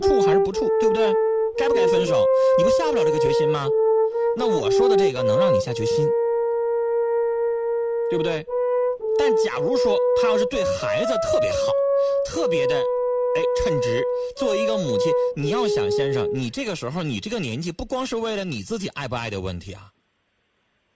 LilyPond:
\new Staff \with { instrumentName = "horn" } { \time 4/4 \tempo 4 = 117 g'4 a'2 ais'4 | c''4. ais'4. a'4 | ais'8 a'8 g'4 c''4 ais'4~ | ais'1~ |
ais'8 b'4 a'4 b'4.~ | b'8 cis''8 dis''8 e''8 dis''8 cis''4. | b'1 | cis''4 b'4 gis'2 | }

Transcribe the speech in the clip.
处还是不处，对不对？该不该分手？你不下不了这个决心吗？那我说的这个能让你下决心，对不对？但假如说他要是对孩子特别好，特别的，哎，称职，作为一个母亲，你要想，先生，你这个时候，你这个年纪，不光是为了你自己爱不爱的问题啊，